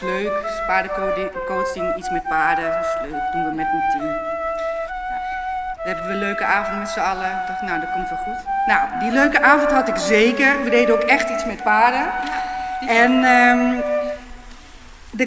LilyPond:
\new Staff \with { instrumentName = "flute" } { \time 4/4 \tempo 4 = 135 c''8 d''8 e''4 d''4 c''4 | e''8 fis''8 g''4 e''4 fis''4 | g''4 e''2 fis''4~ | fis''4 e''2. |
fis''2. g''4 | fis''8 e''8 d''4 e''8 d''8 cis''4 | d''4 e''4 fis''2~ | fis''4 e''2 d''4 | }